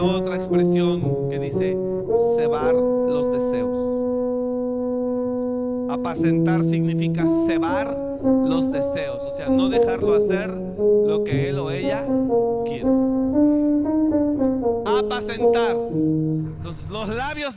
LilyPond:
\new Staff \with { instrumentName = "tuba" } { \time 4/4 \tempo 4 = 117 fis4 f4 cis4 fis4 | ais4 b2.~ | b1 | e2 e'4 cis'4 |
c'4 cis'4. c'8 ais8 gis8 | fis4 gis4 cis4 cis'8 c'8 | ais4 c'4 d'4 dis'8 d'8 | c'8 ais8 gis4 ais4 dis4 | }